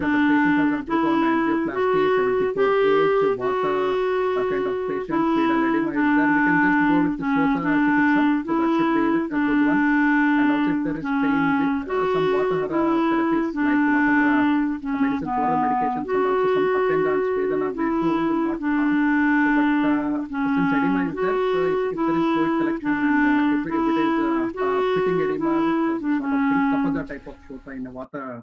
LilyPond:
\new Staff \with { instrumentName = "clarinet" } { \time 4/4 \tempo 4 = 71 d'4 e'4 fis'4 g'4 | fis'2 e'4 d'4~ | d'8 cis'8 d'4 e'4 d'4~ | d'4 cis'4 fis'4 e'4 |
d'4. cis'8 b4 fis'4~ | fis'4 e'4 d'2 | cis'4 fis'4 e'4 d'4 | e'4 fis'4 e'8. d'16 cis'4 | }